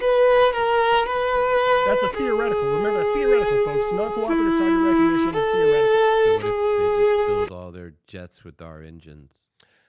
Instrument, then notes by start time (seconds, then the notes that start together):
violin
0.00 B4
0.53 A#4
1.06 B4
2.14 G#4
4.27 E4
5.33 A4
6.41 G#4